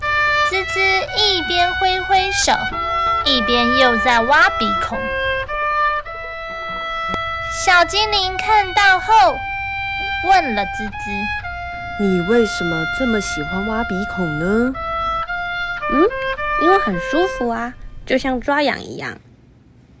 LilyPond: \new Staff \with { instrumentName = "oboe" } { \time 4/4 \tempo 4 = 110 d''4 e''4 fis''2 | g''8 fis''8 e''4 d''2 | e''4 c''4 d''4 e''4~ | e''2. fis''4~ |
fis''4 g''2. | gis''4 f''2.~ | f''2. e''4 | f''4 d''8 c''8 d''4 c''4 | }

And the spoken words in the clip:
滋滋一边挥挥手，一边又在挖鼻孔。小精灵看到后，问了滋滋。你为什么这么喜欢挖鼻孔呢？嗯，因为很舒服啊，就像抓痒一样。